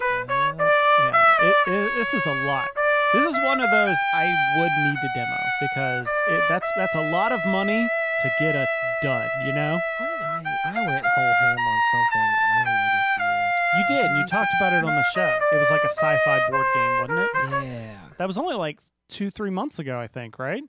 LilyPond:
\new Staff \with { instrumentName = "trumpet" } { \time 4/4 \tempo 4 = 109 b'8 cis''8 d''4 e''8 d''8 cis''4~ | cis''4 d''4 e''8 f''8 g''4~ | g''4 fis''2 d''4 | e''1~ |
e''2. g''8 f''16 g''16 | f''4 ais''4 a''4 g''4 | f''2 g''4 f''8 dis''8 | d''4 dis''4 c''4 ais'8 c''16 cis''16 | }